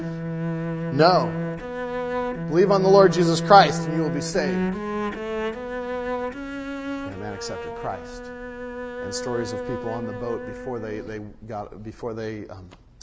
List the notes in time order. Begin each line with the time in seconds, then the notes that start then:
0.00 E3
1.60 B3
2.35 E3
4.35 F#3
4.73 G#3
5.15 A3
5.53 B3
6.33 C#4
7.12 A#3
7.90 B3